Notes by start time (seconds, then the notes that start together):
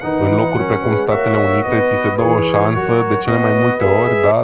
0.00 D#3 D#4 B4 F#5
0.28 E3
0.56 F#3 C#4 A#4
0.81 G#3 B4
1.10 A#3 F#4 C#5 E5
1.63 B3 B4 D#5
2.17 E3 G#4 C#5
2.72 F#3 F#4 A#4
3.26 B3 B4 D#5
3.79 A#3 G#4 E5
4.06 G#3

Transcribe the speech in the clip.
În locuri precum Statele Unite, ți se dă o șansă de cele mai multe ori, da?